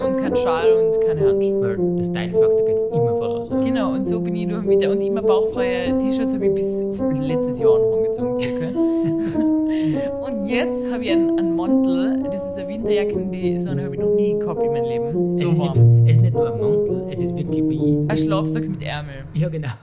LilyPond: \new Staff \with { instrumentName = "tuba" } { \time 4/4 \tempo 4 = 103 c'8 b8 a4 g4 f4 | a4 ais4 c'4 f4 | g4 a8 b8 c'4 g4 | c'8 b8 a4 b4 e'4 |
dis'4 cis'4 b4 e'4 | c'4 cis'4 gis8 fis8 f8 cis8 | gis4 ais4 f4 ais,4 | ais8 gis8 fis8 f8 dis8 d8 dis4 | }